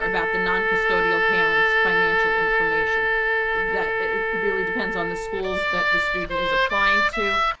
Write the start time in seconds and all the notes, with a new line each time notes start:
0.00 A4
5.43 D5
6.29 C5
6.69 D5
7.12 E5